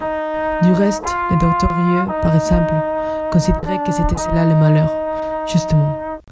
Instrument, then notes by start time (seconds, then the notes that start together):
trombone
0.00 D#4
1.04 F4
2.07 D#4
3.63 D4
4.17 D#4